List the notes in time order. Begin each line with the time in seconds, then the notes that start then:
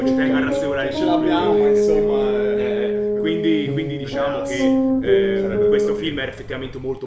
0.00 C4
0.47 C#4
0.93 D#4
1.39 G#3
3.65 C#3
4.12 C#4
4.58 C4
5.05 G3
5.52 G#3